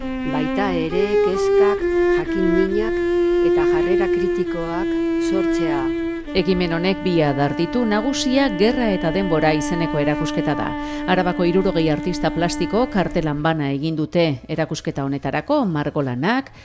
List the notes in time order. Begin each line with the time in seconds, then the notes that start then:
0.00 C4
0.89 G#4
1.34 G4
1.80 F4
2.26 E4
2.69 F4
4.45 E4
6.24 D4